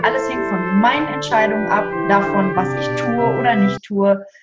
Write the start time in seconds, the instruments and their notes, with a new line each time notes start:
0.00 tuba A3, horn E4, trumpet A4 C5
0.34 tuba G3
0.63 tuba F#3, horn D4
0.95 tuba D3
1.29 tuba G3, trumpet G4 B4
1.59 tuba F3
1.91 tuba E3, horn E4, trumpet C5
2.22 tuba D3
2.53 tuba C3, horn D4, trumpet D5
2.87 tuba B2
3.17 tuba C3, horn C4, trumpet E5
3.47 horn B3